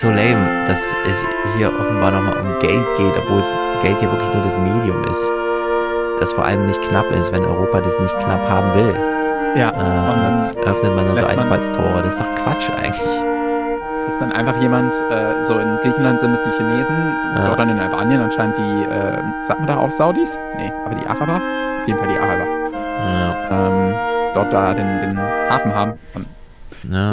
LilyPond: <<
  \new Staff \with { instrumentName = "flute" } { \time 4/4 \tempo 4 = 74 f''4 c''4 d''4 e''4 | f''2 d''2 | c''4 d''2 g''4 | f''4 d''4 dis''4 f''4~ |
f''4 g''2.~ | g''1~ | g''2 gis''4 g''4 | f''2. dis''4 | }
  \new Staff \with { instrumentName = "oboe" } { \time 4/4 a'2 b'4 c''4~ | c''2 ais'2 | c''4 ais'2. | c''4 ais'2 c''4 |
ais'1~ | ais'1~ | ais'2 c''4 g'4 | c''4 ais'4. gis'8 g'4 | }
  \new Staff \with { instrumentName = "clarinet" } { \time 4/4 c'4 f'2 g'4 | f'1~ | f'2 ais4 dis'8 d'8 | c'4 f'4 dis'2 |
d'4 dis'2.~ | dis'1~ | dis'1~ | dis'2 d'4 ais4 | }
  \new Staff \with { instrumentName = "bassoon" } { \time 4/4 f4 f'8 e'8 d'4 c'8 ais8 | a2 ais2 | a4 ais4 g8 f8 dis4 | a4 ais8 gis8 g4 gis4 |
ais4 dis2.~ | dis1~ | dis4 dis'4 c'4 ais4 | gis4 ais4 ais,4 dis4 | }
>>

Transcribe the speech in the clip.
so lame, dass es hier offenbar nochmal um Geld geht, obwohl es Geld hier wirklich nur das Medium ist. Das vor allem nicht knapp ist, wenn Europa das nicht knapp haben will. Ja. Äh, und dann öffnet man dann so Einfallstore. Das ist doch Quatsch eigentlich. Das ist dann einfach jemand, äh, so in Griechenland sind es die Chinesen, ja. dort dann in Albanien anscheinend die, äh, sagt man da auch Saudis? Nee, aber die Araber? Auf jeden Fall die Araber. Ja. Ähm, dort da den, den Hafen haben und ja.